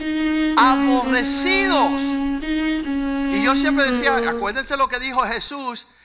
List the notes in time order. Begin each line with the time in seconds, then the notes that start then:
0.00 D#4
0.57 C#4
1.02 C4
1.17 C#4
2.42 D#4
2.84 C#4
3.85 B3
4.04 A#3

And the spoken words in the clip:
aborrecidos. Y yo siempre decía, acuérdense lo que dijo Jesús,